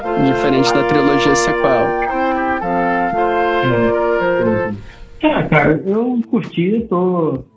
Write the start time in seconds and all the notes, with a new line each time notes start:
0.00 A3 F4 C5 F5
0.52 A#3 D5
1.58 G5
2.08 C4 E4 C5
2.35 G4
2.60 F3 C4 A4 F5
3.11 A3 F4 C5
3.68 A#3 D5
3.93 A#4
4.19 F3 C5
4.45 A4